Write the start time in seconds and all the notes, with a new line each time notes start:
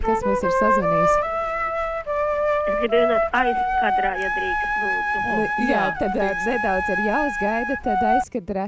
0.02 A4
0.21 B4
0.42 C5
0.81 D5
1.21 E5
2.05 D5
2.88 E5
3.30 F#5
4.12 G#5
5.94 F#5
6.17 G#5
7.82 F#5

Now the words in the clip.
kas mums ir sazvanījis. Es gribu runāt aizkadrā, ja drīkst, lūdzu. O, nu, jā, jā, tad drīkst. nedaudz ir jāuzgaida, tad aizkadrā.